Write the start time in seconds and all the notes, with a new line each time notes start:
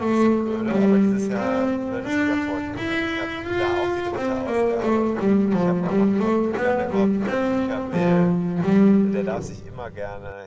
0.00 A3
0.71 G3
1.37 C4
2.04 D4
2.77 E4
3.44 F4
4.16 C4
4.46 A#3
4.82 A3
5.19 G3
5.52 F3
5.89 G3
6.19 A3
6.56 B3
6.90 G3
7.27 C4
7.92 F3
8.62 G3